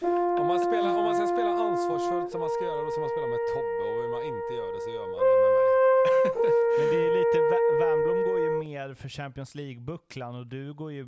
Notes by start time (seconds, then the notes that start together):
0.02 F4
2.31 A#4
5.17 C5
6.35 A#4